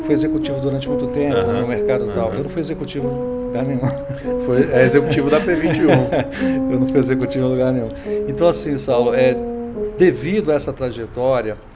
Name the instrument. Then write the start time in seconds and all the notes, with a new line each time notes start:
tuba
0.00 D#4
0.43 C#4
0.86 B3
1.31 A#3
1.71 G#3
2.12 F#3
2.99 B3
3.80 C#4
4.24 B3
4.71 A#3
5.49 D#4
5.94 C#4
6.39 C4
7.20 C#4
8.04 G#3
8.88 A#3
9.74 G#3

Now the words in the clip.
Fui executivo durante muito tempo uh -huh, no mercado e uh -huh. tal. Eu não fui executivo em lugar nenhum. Foi, é executivo da P21. eu não fui executivo em lugar nenhum. Então, assim, Saulo, é, devido a essa trajetória,